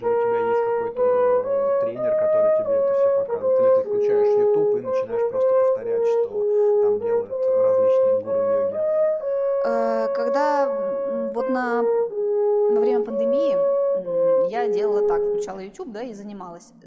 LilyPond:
\new Staff \with { instrumentName = "horn" } { \time 4/4 \tempo 4 = 124 ais'2 b'4 cis''4 | dis''4. cis''4~ cis''16 ais'16 c''4 | gis'2 c''8 ais'8 c''4 | ais'4 gis'4. ais'8 c''4~ |
c''4 cis''4 dis''4 cis''4~ | cis''2.~ cis''8 c''8 | ais'4 gis'2 cis''4~ | cis''4 c''4 gis'2 | }